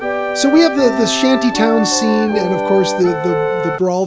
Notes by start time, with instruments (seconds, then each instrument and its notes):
0.00 tuba B3, trombone G4, horn D5, trumpet G5
0.76 tuba C4, horn E5, trumpet A5
1.51 tuba D4, trombone F#4, horn D5
1.90 horn C5
2.27 tuba G3, trombone D4, horn B4, trumpet G5
3.02 tuba A3, trombone A4, horn C5, trumpet F#5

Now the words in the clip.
So we have the the shanty town scene, and of course the the the brawl